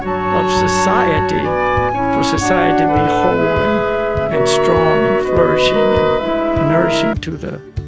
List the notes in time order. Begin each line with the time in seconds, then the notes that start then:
0.00 F#3 F#4 C#5 A5
1.41 B3 D5 G#5
1.93 C#4 E4 C#5
2.38 D4 F#4 F#5
2.87 A4 B4
3.32 G#3 G#4 E5
4.30 A#3 F#4 C#5
5.23 B3 B4 D#5
5.73 A#3
6.18 G#3 E4 E5
6.67 A#4